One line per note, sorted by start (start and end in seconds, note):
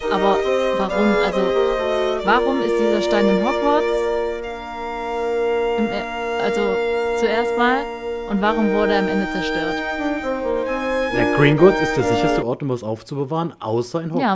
0.00 0.44 D#4
0.00 0.91 G4
0.00 0.43 A#4
0.00 0.87 D#5
0.43 0.88 C4
0.43 0.88 C5
0.88 1.33 B3
0.88 1.33 G#4
0.88 1.31 D5
0.88 1.31 F5
1.31 1.54 C4
1.31 1.77 G4
1.31 2.20 C5
1.31 2.19 D#5
1.54 1.76 A#3
1.78 2.22 A3
1.78 2.23 F#4
2.19 8.45 A#3
2.19 4.44 F4
2.19 10.22 A#4
2.19 4.41 D5
4.43 8.44 D4
4.43 8.43 F5
8.44 9.76 D#3
8.44 11.11 D#4
8.44 10.65 G5
9.76 9.97 D#4
9.97 10.20 D4
10.22 10.42 C4
10.22 11.10 C5
10.42 10.65 A#3
10.65 11.11 C4
10.65 11.54 G#5
11.10 11.56 D4
11.10 11.55 F4
11.10 12.21 A#4
11.57 12.01 D#4
11.57 12.02 D#4
11.57 11.98 G5
11.98 12.43 A#3
11.98 12.43 D4
11.98 12.42 F5
12.25 12.43 G#4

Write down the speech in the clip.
Aber warum? Also, warum ist dieser Stein in Hogwarts? Im, äh, also, zuerst mal. Und warum wurde er am Ende zerstört? Ja, Gringotts ist der sicherste Ort, um was aufzubewahren, außer in Hogwarts.